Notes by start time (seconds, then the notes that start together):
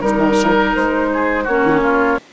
0.00 G3 D#4 A#4
0.75 G#3 C5
1.13 G#4
1.43 A#3 C#4 F#4 C#5
1.83 F4